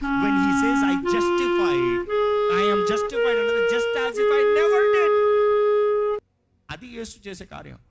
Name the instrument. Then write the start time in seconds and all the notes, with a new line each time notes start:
clarinet
0.01 C#4
1.02 F4
2.06 G#4
3.12 A#4
4.14 G#4